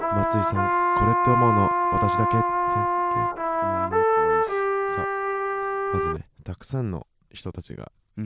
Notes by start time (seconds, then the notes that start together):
0.00 E4
0.55 F4
3.36 E4
3.91 A4
4.47 G4